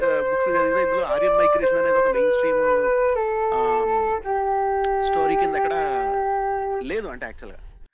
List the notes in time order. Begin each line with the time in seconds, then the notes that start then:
0.00 C5
1.08 D5
1.61 C5
2.13 B4
3.15 A4
4.23 G4